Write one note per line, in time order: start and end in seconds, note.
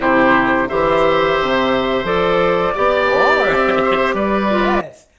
0.00 0.68 C3
0.00 0.68 E4
0.00 0.68 G4
0.00 0.68 C5
0.68 1.39 E3
0.68 2.05 G4
0.68 2.74 C5
0.68 2.06 E5
1.41 2.03 C3
2.03 2.72 F3
2.03 2.74 A4
2.03 3.43 D5
2.74 3.46 B3
2.74 4.47 G4
2.74 3.77 D5
3.43 4.12 E5
3.49 4.14 C4
3.84 4.14 C5
4.14 4.81 G3
4.14 4.81 B4
4.14 4.81 D5
4.49 4.81 F4